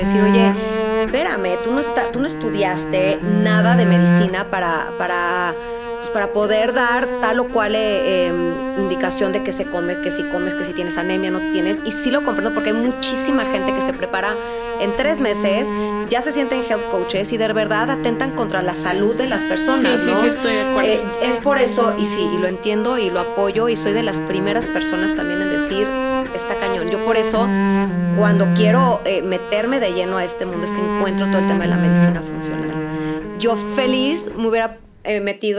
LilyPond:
\new Staff \with { instrumentName = "cello" } { \time 4/4 \tempo 4 = 56 g8 a8 ais4 dis4 f4 | ais2 b4 c'4~ | c'4 d'4 dis'4 d'4 | c'4 ais4 gis4 ais4 |
dis2 dis'8 d'8 c'8 ais8 | gis4 ais4 dis4 dis'8 d'8 | c'8 ais8 a8 g8 f4 ais4~ | ais8 gis8 g8 f8 dis4 gis4 | }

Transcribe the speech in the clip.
decir, oye, espérame, tú no, está, tú no estudiaste nada de medicina para, para, pues para poder dar tal o cual eh, eh, indicación de que se come, que si comes, que si tienes anemia, no tienes. Y sí lo comprendo porque hay muchísima gente que se prepara en tres meses, ya se sienten health coaches y de verdad atentan contra la salud de las personas. Sí, sí, ¿no? sí, estoy de acuerdo. Eh, es por eso, y sí, y lo entiendo y lo apoyo, y soy de las primeras personas también en decir, está cañón. Yo por eso cuando quiero eh, meterme de lleno a este mundo es que encuentro todo el tema de la medicina funcional. Yo feliz me hubiera eh, metido